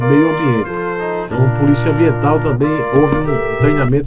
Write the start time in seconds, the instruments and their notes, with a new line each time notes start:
0.00 tuba A#3, trombone F4, horn A#4, trumpet D5
0.64 tuba F3, horn A4, trumpet C5
0.99 trombone D#4
1.28 tuba A#2, trombone D4, horn F4, trumpet A#4
2.61 tuba A#3, trombone F4, horn A#4, trumpet D5
3.24 tuba A3, trombone G4, trumpet E5
3.59 tuba G3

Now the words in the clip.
meio ambiente. Então, polícia ambiental também houve um treinamento